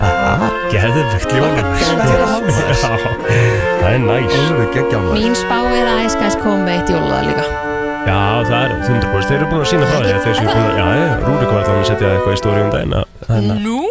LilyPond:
<<
  \new Staff \with { instrumentName = "clarinet" } { \time 4/4 \tempo 4 = 150 f''4 c''4 cis''4 dis''4 | f''2 cis''2 | c''2 ais'2~ | ais'4 cis''4 d''4 e''4 |
fis''1~ | fis''4 a''4 g''2 | fis''4 g''4 e''4 fis''4 | e''2 dis''4 e''4 | }
  \new Staff \with { instrumentName = "saxophone" } { \time 4/4 a'8 ais'8 c''4 ais'4 gis'4~ | gis'8 ais'8 c''4 ais'2~ | ais'4 a'4 f'2~ | f'4 ais'4 b'4 a'4~ |
a'1~ | a'2 b'2 | c''4 b'4 a'2 | b'4 c''4 b'2 | }
  \new Staff \with { instrumentName = "cello" } { \time 4/4 c'4 f'2 dis'4 | cis'4 c'4 f'2 | fis'4 f'8 dis'8 cis'2~ | cis'4 fis'2 e'4 |
d'1~ | d'1 | a'4 d'4 e'4 d'4 | g'4 fis'2 g'4 | }
  \new Staff \with { instrumentName = "bassoon" } { \time 4/4 f8 g8 a8 f8 ais4 c'4 | cis'4 a4 ais2 | dis4 f4 ais2~ | ais4 fis4 b4 cis'4 |
d'2 d2~ | d4 f4 g2 | a4 b4 cis'4 d'4 | g4 a4 b4 e4 | }
>>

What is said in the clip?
Aha, Geðvegt ljólalag er að heyra það maður. Já, það er næs. Það verður geggja maður. Mín spá er að æskæðis kom með eitt jólalag líka. Já, það er 100% Þeir eru búin að sína frá því að þeir séu búin að, já, já, Rúrik var allan að setja eitthvað í stóri um daginn að þannig að Nú?